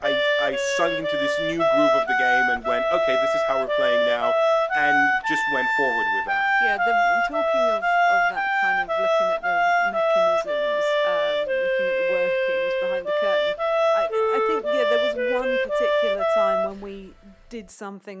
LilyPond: \new Staff \with { instrumentName = "clarinet" } { \time 4/4 \tempo 4 = 115 d''4 cis''4 d''4 e''4 | fis''4 e''2 d''4 | e''4 fis''4 a''2 | g''4 f''4 e''4 f''4 |
g''4 e''4 f''4 e''4 | d''2 c''2~ | c''4 d''4 e''4 a'4 | d''4 b'8 c''8 d''4 e''4 | }